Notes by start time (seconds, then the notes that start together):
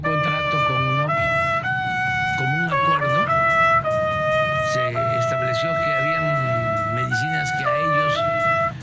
0.03 D5
1.07 E5
1.63 F#5
2.70 C#5
3.00 D5
3.27 E5
3.83 D#5
4.94 E5
7.10 F#5
7.64 D5
8.15 E5